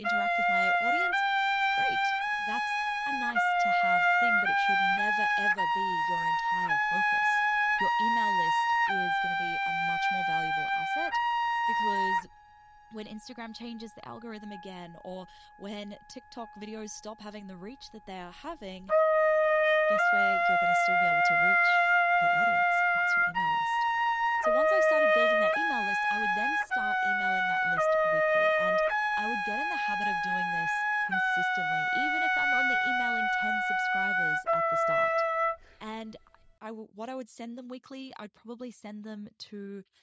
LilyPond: \new Staff \with { instrumentName = "trumpet" } { \time 4/4 \tempo 4 = 54 f''4 g''4 gis''4 f''4 | g''8 gis''8 ais''4 gis''4 ais''4 | g''2 ais''4 gis''4~ | gis''1~ |
gis''4 dis''4 f''2~ | f''4 ais''4 dis''4 gis''4 | fis''4 dis''4 gis''2 | fis''2. e''4 | }